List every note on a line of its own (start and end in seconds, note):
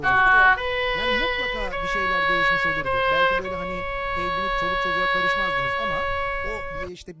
0.03 0.56 F#4
0.56 1.70 B4
1.71 2.84 C#5
2.84 3.41 C5
3.43 6.86 C#5